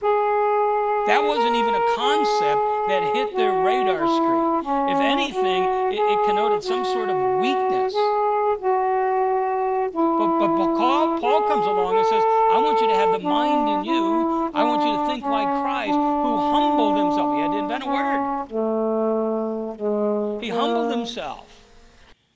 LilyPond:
\new Staff \with { instrumentName = "saxophone" } { \time 4/4 \tempo 4 = 91 gis'2 ais'4 gis'4~ | gis'4 fis'4 e'4 cis'4 | fis'4 gis'4 fis'2 | gis'4 fis'2 e'4~ |
e'4 gis'4 a'2 | d'4 e'4 d'4 cis'4 | d'2. cis'4 | a2 gis4 ais4 | }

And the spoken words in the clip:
That wasn't even a concept that hit their radar screen. If anything, it, it connoted some sort of weakness. But, but, Paul, Paul comes along and says, I want you to have the mind in you. I want you to think like Christ, who humbled himself. He had to invent a word. He humbled himself.